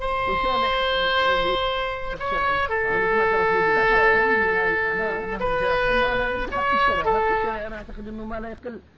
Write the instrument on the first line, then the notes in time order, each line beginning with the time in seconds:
oboe
0.00 C5
2.19 C#5
2.69 A4
5.39 B4
6.50 C#5
7.04 A4